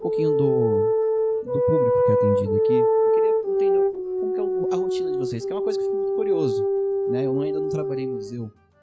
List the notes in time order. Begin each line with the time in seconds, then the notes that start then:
0.00 A4
1.46 B4
2.44 A4
3.43 G4
3.93 F#4
5.39 G4